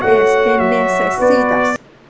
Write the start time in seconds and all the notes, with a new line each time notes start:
0.00 A3 F#4 C#5 F#5
0.58 F#3 E5
1.17 B3 B4 D5